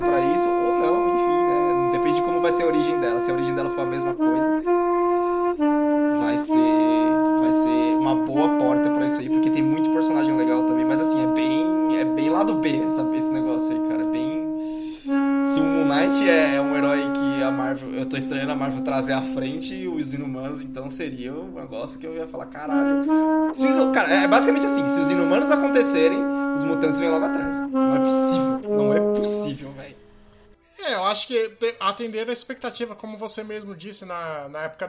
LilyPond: \new Staff \with { instrumentName = "saxophone" } { \time 4/4 \tempo 4 = 65 f'1~ | f'8 dis'8 f'4 d'4 dis'4~ | dis'4 d'4 dis'2~ | dis'1~ |
dis'16 cis'2. c'8.~ | c'1~ | c'8 cis'8 dis'8 c'8 cis'2~ | cis'2 c'4 gis4 | }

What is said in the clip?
pra isso, ou não, enfim, né? Depende de como vai ser a origem dela. Se a origem dela for a mesma coisa, vai ser vai ser uma boa porta pra isso aí, porque tem muito personagem legal também, mas assim, é bem é bem lado B essa- esse negócio aí, cara, é bem se o Moon Knight é, é um herói que a Marvel, eu tô estranhando a Marvel trazer à frente os Inumanos, então seria um negócio que eu ia falar, caralho. Se os- cara, é basicamente assim, se os Inumanos acontecerem, os mutantes vêm logo atrás. Não é possível, não é possível, velho. É, eu acho que te- atender a expectativa, como você mesmo disse na, na época